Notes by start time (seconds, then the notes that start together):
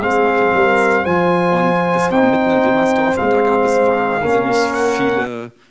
0.00 G#3 C4 G#4 F5
0.54 G3 A#4
1.02 F3 F4 C5 G#5
2.10 C4 D#4 G5
3.14 G#3 C4 F5
4.21 A#3 C#4 A#4
4.73 F#5